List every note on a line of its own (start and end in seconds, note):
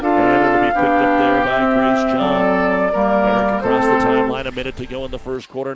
0.00 0.72 D4
0.00 0.73 F4
0.00 0.74 A4
0.00 1.46 F5
0.73 1.47 B3
0.73 1.46 D4
0.73 2.19 G4
1.46 2.91 C4
1.46 2.19 C4
1.46 2.18 E5
2.18 2.92 F#3
2.18 2.92 A4
2.18 3.60 D5
2.92 3.63 G3
2.92 3.63 A#3
2.92 3.62 A#4
3.60 4.35 A3
3.60 4.36 C4
3.60 4.35 A4
3.60 4.32 C5